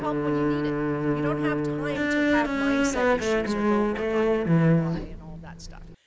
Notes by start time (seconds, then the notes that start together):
0.00 D3
1.96 D4
2.45 C#4
2.93 B3
3.20 A3
3.46 G#3
3.97 A3
4.45 E3